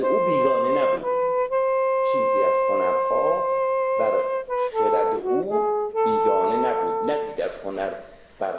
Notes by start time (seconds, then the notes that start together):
0.00 C5
1.01 B4
1.49 C5
4.47 B4
4.70 A4
5.20 F#4
5.45 G#4
5.92 A4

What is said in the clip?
او بیگانه نبود. چیزی از هنرها بر خرد او بیگانه نبود. ندید از هنر بر